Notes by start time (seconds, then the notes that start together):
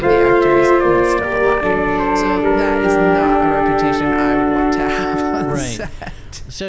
0.00 A3 F4 C5 F5
0.41 E5
0.80 A#3 D5
1.21 G4 A#4
1.61 F#3 D4 A4
1.99 C5
2.40 G3 A#4
2.82 G4
3.21 D4 A4
4.02 F#4